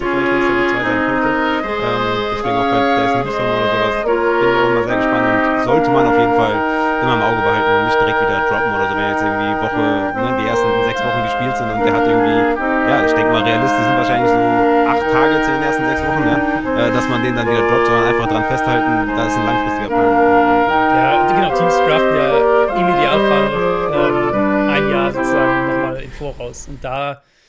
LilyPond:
<<
  \new Staff \with { instrumentName = "flute" } { \time 4/4 \tempo 4 = 74 cis''4 dis''2 f''4 | dis''4 cis''4 dis''4 f''4 | g''1~ | g''4. f''2 dis''8~ |
dis''8 f''2 g''4.~ | g''8 gis''2 g''4 gis''8~ | gis''8 f''4 g''4 f''8 dis''8 d''8 | f''8 dis''8 d''2 c''4 | }
  \new Staff \with { instrumentName = "oboe" } { \time 4/4 gis'4. ais'8 c''4 cis''4 | c''4 ais'4 g'4 ais'4~ | ais'1~ | ais'8 c''2 ais'8 gis'8 g'8~ |
g'8 c''4 ais'2~ ais'8~ | ais'8 c''4 d''4 ais'4 c''8~ | c''8 ais'2 c''4 ais'8 | c''4. b'16 a'16 b'4 g'4 | }
  \new Staff \with { instrumentName = "clarinet" } { \time 4/4 f'4 dis'4 gis'2~ | gis'4 f'4 dis'4 d'4 | dis'1~ | dis'2~ dis'8 d'4 dis'8~ |
dis'4. d'4 dis'4.~ | dis'4. f'4 dis'4.~ | dis'8 d'4 dis'8 f'8 g'4. | f'8 g'8 gis'8 f'8 d'8 g'16 f'16 e'4 | }
  \new Staff \with { instrumentName = "bassoon" } { \time 4/4 cis'4 c'4 gis4 cis'4 | gis4 ais4 c'4 ais4 | dis'4 dis2 dis'4 | d'8 c'8 ais8 gis4 ais4 c'8 |
ais8 gis4 ais4 dis4 dis'8 | d'8 c'4 ais4 dis'4 gis8~ | gis8 ais4 dis'4 b8 c'8 ais8 | gis8 g8 f8 d8 g4 c4 | }
>>